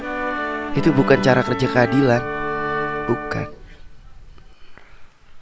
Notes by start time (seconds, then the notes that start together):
0.00 B3 D4 F#4 D5
0.36 A3
0.74 G3 B4 E5
1.41 A3 C#4 A4
1.76 G4
2.11 D3 A3 F#4 D5